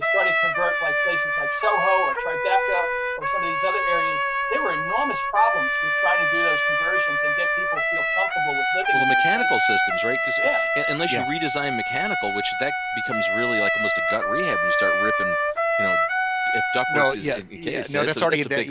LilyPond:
\new Staff \with { instrumentName = "trumpet" } { \time 4/4 \tempo 4 = 112 e''4 d''2 cis''4 | b'2 cis''2~ | cis''2 d''2~ | d''2~ d''8 e''4 fis''8~ |
fis''8 g''4 fis''4 e''4.~ | e''8 fis''2.~ fis''8~ | fis''8 e''2 d''4.~ | d''4 e''4 fis''2 | }